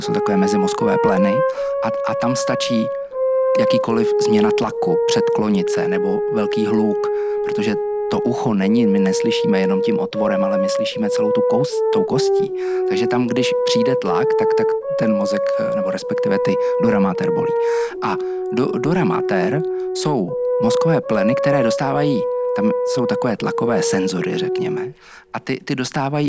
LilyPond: \new Staff \with { instrumentName = "horn" } { \time 4/4 \tempo 4 = 77 gis'4 ais'8 c''8 cis''2 | c''4 gis'4 ais'4 gis'4~ | gis'2. ais'4~ | ais'4 cis''4 b'4 a'8 g'8 |
fis'4 b'4 a'4 cis''4~ | cis''8 b'4. ais'4 fis'4~ | fis'2 b'4 cis''4 | b'2 ais'4 fis'4 | }